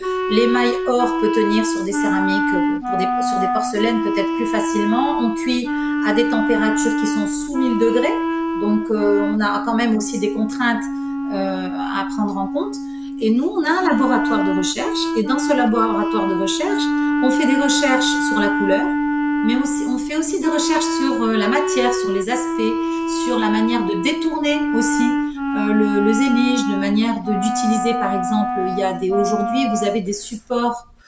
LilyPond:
\new Staff \with { instrumentName = "clarinet" } { \time 4/4 \tempo 4 = 64 fis'4 e'4 d'4 b4 | e'2 d'2 | e'4. d'8 cis'2~ | cis'2~ cis'8. d'4 e'16~ |
e'16 d'8 e'4 d'2~ d'16~ | d'4.~ d'16 e'4 fis'4 e'16~ | e'2 d'4 cis'4~ | cis'4 b2 ais4 | }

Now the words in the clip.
l'émail or peut tenir sur des céramiques, pour des, sur des porcelaines peut-être plus facilement. On cuit à des températures qui sont sous 1000 degrés. Donc, euh, on a quand même aussi des contraintes euh, à prendre en compte. Et nous, on a un laboratoire de recherche. Et dans ce laboratoire de recherche, on fait des recherches sur la couleur, mais aussi, on fait aussi des recherches sur euh, la matière, sur les aspects, sur la manière de détourner aussi le, le zélige, de manière d'utiliser, par exemple, il y a des aujourd'hui, vous avez des supports